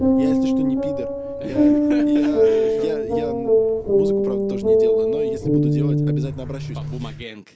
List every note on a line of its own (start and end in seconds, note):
0.00 0.75 C4
0.75 1.53 C#4
1.55 2.33 D4
2.33 3.09 A3
3.09 3.44 A#3
3.44 3.83 A3
3.87 4.62 G3
4.62 5.40 A3
5.45 6.23 D3